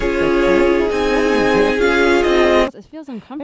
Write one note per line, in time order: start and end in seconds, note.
0.00 0.89 C#4
0.00 0.89 F4
0.00 2.67 G#4
0.00 0.88 C#5
0.89 1.78 C4
0.89 1.78 D#4
0.89 1.80 G#5
1.78 2.23 C#4
1.78 2.68 F4
1.78 2.22 F5
2.22 2.68 C4
2.22 2.67 D#5